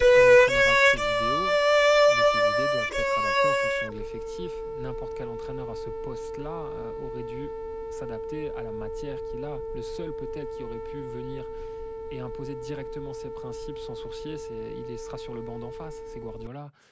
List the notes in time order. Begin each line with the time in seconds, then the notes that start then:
0.00 B4
0.48 C#5
0.96 D5
2.92 C#5
3.88 A4